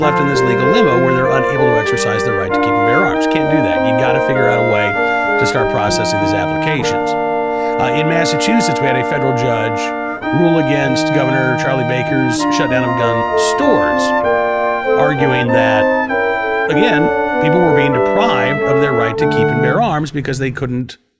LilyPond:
<<
  \new Staff \with { instrumentName = "trumpet" } { \time 4/4 \tempo 4 = 97 c''2 d''2 | f''4 g''2 f''4~ | f''4 g''2 f''4~ | f''1~ |
f''8 g''2.~ g''8 | ais''2 a''4 g''4~ | g''4 a''4 g''4 fis''4~ | fis''4 e''2 fis''4 | }
  \new Staff \with { instrumentName = "horn" } { \time 4/4 a'8 ais'8 c''2 ais'4~ | ais'2 c''2 | ais'1~ | ais'1~ |
ais'1~ | ais'8 dis''8 d''8 dis''8 d''2 | c''8 ais'8 c''4 ais'8 a'4. | b'2 a'2 | }
  \new Staff \with { instrumentName = "trombone" } { \time 4/4 f'2~ f'8 d'8 g'4 | f'4 dis'2. | d'4 dis'2 d'4~ | d'1~ |
d'8 dis'2.~ dis'8 | f'8 dis'16 f'2.~ f'16 | c'8 d'8 dis'4 e'4 d'4~ | d'2 cis'4 a4 | }
  \new Staff \with { instrumentName = "tuba" } { \time 4/4 f8 g8 a8 f8 ais8 a8 g4 | d'4 dis'8 d'8 c'8 ais8 gis4 | ais8 gis8 g8 f8 dis4 ais4~ | ais1~ |
ais8 dis'4 dis2 dis'8 | d'8 c'8 ais8 a8 d'8 c'8 ais4 | a8 ais8 c'4 cis'4 d'8 cis'8 | b8 a8 g4 a4 d4 | }
>>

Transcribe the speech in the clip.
left in this legal limbo where they're unable to exercise their right to keep and bear arms. Can't do that. You got to figure out a way to start processing these applications. Uh, in Massachusetts, we had a federal judge rule against Governor Charlie Baker's shutdown of gun stores, arguing that, again, people were being deprived of their right to keep and bear arms because they couldn't